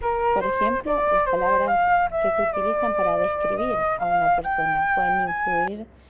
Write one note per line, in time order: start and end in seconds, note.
0.01 0.40 A#4
0.40 0.82 C5
0.85 1.26 D5
1.26 1.67 C5
1.67 2.09 F5
2.10 2.52 E5
2.52 3.56 D5
3.56 3.98 D#5
3.98 4.40 F5
4.43 5.26 G5
5.26 5.68 G#5